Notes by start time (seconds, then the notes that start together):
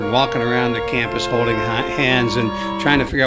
0.00 A#3 A#4 C#5 F5
1.02 A3 F4 C5
2.05 G3 C#5 A#5
2.58 E4